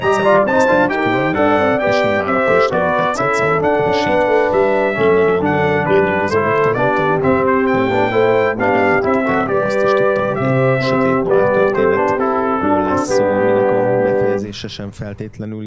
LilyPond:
<<
  \new Staff \with { instrumentName = "trumpet" } { \time 4/4 \tempo 4 = 133 ais''4 a''4 g''4 fis''4 | g''4 e''4 d''4 e''4 | fis''2 e''2 | fis''4 b'4 c''4 d''4 |
e''8 c''8 g''2 f''4 | e''4 d''2 e''4~ | e''4 d''4 c''4 a'4~ | a'4 g'2. | }
  \new Staff \with { instrumentName = "horn" } { \time 4/4 dis''8 d''8 c''4 ais'8 c''8 d''4~ | d''4 c''4 b'4 a'4~ | a'4 b'2 a'4~ | a'4 g'4 a'4 g'4~ |
g'2 c''4 g'4~ | g'8 a'8 b'2 c''4 | g'1 | fis'4 d'2. | }
  \new Staff \with { instrumentName = "trombone" } { \time 4/4 g'8 f'8 dis'8 f'8 g'4 a'4 | g'2 fis'4 e'4 | d'2. cis'4 | d'2 e'4 d'4 |
c'4. d'8 e'4 d'4 | e'8 fis'8 g'2. | c'4 b4 c'8 d'8 e'4 | d'8 c'8 b2. | }
  \new Staff \with { instrumentName = "tuba" } { \time 4/4 g4 c'8 d'8 dis'4 d'8 c'8 | b4 c'8 a8 b4 cis'4 | d'8 cis'8 b8 a8 g4 a4 | d4 g4 a4 b4 |
c'4. b8 a4 b4 | c'4 g2 c4 | c'4 g4 a8 b8 c'4 | d'4 g2. | }
>>